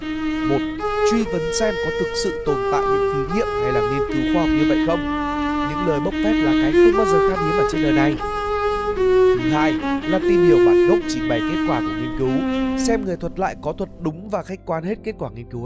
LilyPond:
\new Staff \with { instrumentName = "viola" } { \time 4/4 \tempo 4 = 147 dis'2 gis'4 ais'4~ | ais'2 g'2 | gis'2 dis'2 | d'2. dis'4~ |
dis'8 f'8 g'4 gis'4 dis'4 | gis'2 fis'4 dis'4 | cis'8 dis'8 f'2 dis'4~ | dis'2 c'2 | }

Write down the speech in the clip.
một Truy vấn xem có thực sự tồn tại những thí nghiệm hay là nghiên cứu khoa học như vậy không. Những lời bốc phét là cái không bao giờ khan hiếm ở trên đời này. Thứ hai là tìm hiểu bản gốc trình bày kết quả của nghiên cứu, xem người thuật lại có thuật đúng và khách quan hết kết quả nghiên cứu